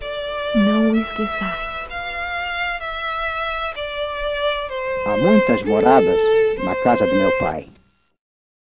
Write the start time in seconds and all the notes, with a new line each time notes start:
0.01 D5
0.93 E5
1.90 F5
2.80 E5
3.75 D5
4.69 C5
5.65 A4
6.56 C5